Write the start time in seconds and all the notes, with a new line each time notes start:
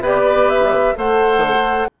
0.00 B3 G4 B4 D5
0.49 E5
0.95 A3 A4 C5 F#5